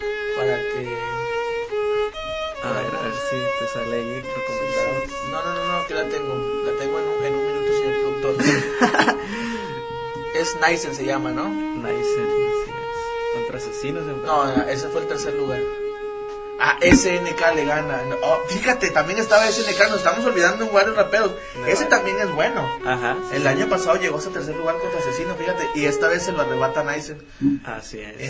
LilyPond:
\new Staff \with { instrumentName = "violin" } { \time 4/4 \tempo 4 = 71 gis'4 ais'4 gis'8 dis''8 cis''4~ | cis''4 c''4 cis''4 gis'4~ | gis'2. ais'4~ | ais'4 dis'4 gis'4 ais'4 |
gis'1 | ais'4 b'4 cis''2~ | cis''4. b'4 ais'8 fis'4~ | fis'4 b'4 ais'8 gis'8 ais'4 | }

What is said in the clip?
para que A ver, a ver si te sale ahí Sí, sí. No, no, no, no, que la tengo. La tengo en un, en un minuto, señor productor. es Nysen, se llama, ¿no? Nysen, así es. Contra asesinos en No, ese fue el tercer lugar. Ah, SNK le gana. Oh, fíjate, también estaba SNK, nos estamos olvidando en varios raperos. De Ese también es bueno. Ajá. sí, El sí. año pasado llegó hasta tercer lugar contra Asesino, fíjate, y esta vez se lo arrebata Nysen Así es.